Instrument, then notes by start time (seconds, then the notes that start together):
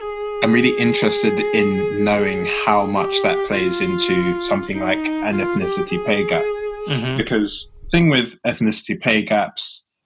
violin
0.00 G#4
2.95 G4
3.52 F4
4.73 D#4
5.31 F4
5.60 G4
5.88 G#4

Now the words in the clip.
I'm really interested in knowing how much that plays into something like an ethnicity pay gap Mhm. because thing with ethnicity pay gaps